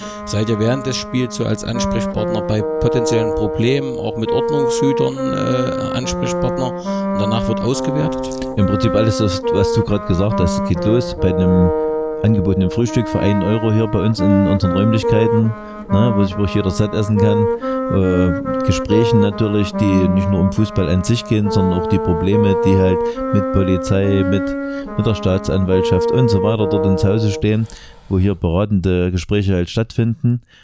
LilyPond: \new Staff \with { instrumentName = "bassoon" } { \time 4/4 \tempo 4 = 70 gis2 g8 f8 dis4~ | dis4 ais4 c'4 f4 | g4 c4 c'4 ais8 gis8 | g8 f8 dis2 dis'4~ |
dis'8 d'8 c'8 ais8 gis8 g8 gis4 | ais8 c'8 cis'8 c'8 ais8 gis8 g4 | gis4 a4 ais4 c'4 | cis'4 gis4 ais4 dis4 | }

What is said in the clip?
Seid ihr während des Spiels so als Ansprechpartner bei potenziellen Problemen, auch mit Ordnungshütern äh, Ansprechpartner und danach wird ausgewertet? Im Prinzip alles, was du gerade gesagt hast, geht los bei einem angebotenen Frühstück für einen Euro hier bei uns in unseren Räumlichkeiten, ne, wo sich wirklich jeder Set essen kann. Äh, Gesprächen natürlich, die nicht nur um Fußball an sich gehen, sondern auch die Probleme, die halt mit Polizei, mit, mit der Staatsanwaltschaft und so weiter dort ins Hause stehen, wo hier beratende Gespräche halt stattfinden.